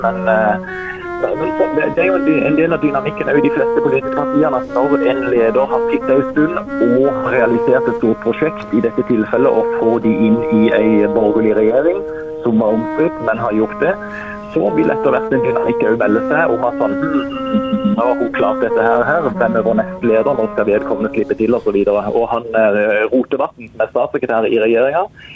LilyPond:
\new Staff \with { instrumentName = "bassoon" } { \time 4/4 \tempo 4 = 90 fis4 fis'8 f'8 dis'4 cis'4 | gis4 ais4 c'4 cis'4 | gis8 ais8 c'8 gis8 cis'8 c'8 ais4 | gis2 ais4 dis4~ |
dis2. dis'4 | gis2 a4 ais4 | c'4 cis'4 c'4 cis'8 c'8 | ais8 gis8 fis4 gis4 cis4 | }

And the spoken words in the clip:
men eh, det er jo en del av dynamikken i de fleste politiske partiene at når en leder har sittet en stund og realisert et stort prosjekt, i dette tilfellet å få de inn i en borgerlig regjering, som var omstridt, men har gjort det, så vil etter hvert en dynamikk òg melde seg om at sånn hm, hm, hm, Nå har hun klart dette her, her. hvem er vår nestleder, nå skal vedkommende slippe til osv. Og, så og han eh, Rotevatn, som er statssekretær i regjeringa,